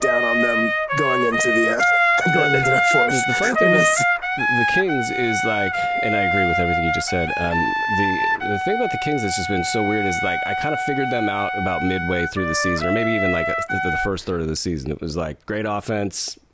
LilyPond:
\new Staff \with { instrumentName = "trumpet" } { \time 4/4 \tempo 4 = 136 dis''2 cis''4 dis''4 | f''4 fis''4 f''4 fis''4 | dis''4 f''8 fis''8 gis''4 fis''4~ | fis''4 f''2. |
fis''8 gis''8 a''2 fis''4~ | fis''1~ | fis''1 | d''4 e''2 fis''4 | }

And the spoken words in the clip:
down on them going into the uh, going into the fourth the funny thing is the Kings is like, and I agree with everything you just said. Um, the the thing about the Kings that's just been so weird is like I kind of figured them out about midway through the season, or maybe even like the, the first third of the season. It was like great offense.